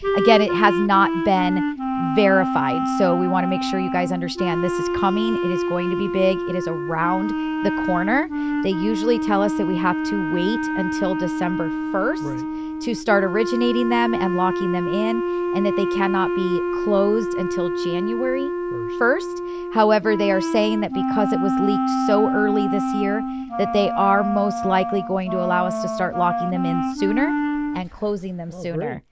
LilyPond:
\new Staff \with { instrumentName = "clarinet" } { \time 4/4 \tempo 4 = 69 g'8 f'8 e'8 d'8 c'2~ | c'4 f'2. | dis'4. d'8 dis'2~ | dis'2. f'4~ |
f'1~ | f'2. e'4 | c'2. ais4~ | ais4 a4 ais8 c'8 d'4 | }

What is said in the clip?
Again, it has not been verified. So we want to make sure you guys understand this is coming. It is going to be big. It is around the corner. They usually tell us that we have to wait until December 1st Right. to start originating them and locking them in, and that they cannot be closed until January First. first. However, they are saying that because it was leaked so early this year, that they are most likely going to allow us to start locking them in sooner and closing them Oh, sooner. great.